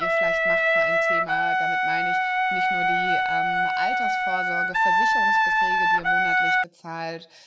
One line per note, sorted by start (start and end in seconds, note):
0.00 1.26 E5
1.27 4.73 F#5
4.73 5.99 A5
6.03 6.64 F#5